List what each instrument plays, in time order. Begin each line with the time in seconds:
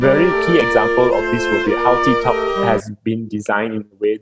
0.00 bassoon G3, viola G4, violin A#4, oboe D5
0.29 bassoon A3
0.57 bassoon A#3, viola F4
1.10 bassoon A3, violin C5, oboe C5
1.64 bassoon A#3, violin A#4, oboe D5
2.21 bassoon A3, viola G4, oboe D#5
2.55 bassoon G3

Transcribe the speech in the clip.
Very key example of this will be how TikTok has been designed in a way